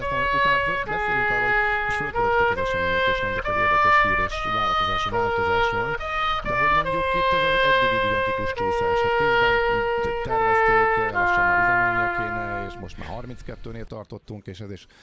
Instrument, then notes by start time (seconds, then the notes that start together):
oboe
0.00 C#5
0.86 G#4
2.14 A#4
2.56 C5
3.43 D5
4.30 D#5
5.12 A#4
5.99 D#5
6.44 D5
6.84 C5
8.56 A#4
10.29 A4
11.12 F4